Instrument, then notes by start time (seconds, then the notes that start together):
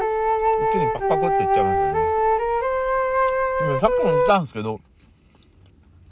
flute
0.00 A4
0.99 G4
1.93 A4
2.38 A#4
2.61 C5
3.86 B4